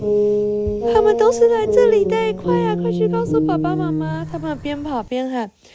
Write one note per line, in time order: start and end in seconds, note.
0.00 0.81 G#3
0.81 1.62 A#3
1.65 2.02 G#3
2.02 2.43 F#3
2.44 3.25 F3
3.27 4.08 D#3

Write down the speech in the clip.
他们都是来这里的，快呀，快去告诉爸爸妈妈！他们边跑边喊